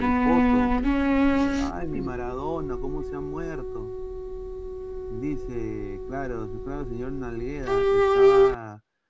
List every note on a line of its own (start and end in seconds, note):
0.00 0.83 B3
0.83 1.69 C#4
1.69 7.67 F#4
7.67 8.52 G4